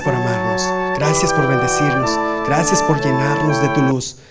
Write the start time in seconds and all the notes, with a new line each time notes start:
0.00 F#3 F#4 C#5 A5
0.98 E3 G4 D5 B5
1.28 G5
1.49 F#4
1.99 A3 E4 A5
2.50 D4
2.98 E4 C#5
3.49 G5